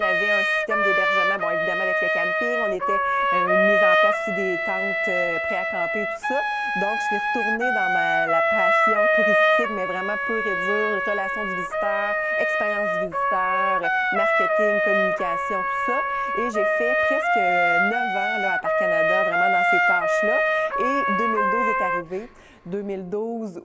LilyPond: \new Staff \with { instrumentName = "trumpet" } { \time 4/4 \tempo 4 = 87 dis''4 d''4 dis''2 | cis''4 dis''4 e''2~ | e''4 gis''2 fis''4 | e''4 dis''4 cis''2~ |
cis''4 dis''2 cis''4 | fis''8 e''8 dis''4 cis''2 | dis''4 f''4 fis''4 dis''4 | f''4 dis''4 cis''4 c''4 | }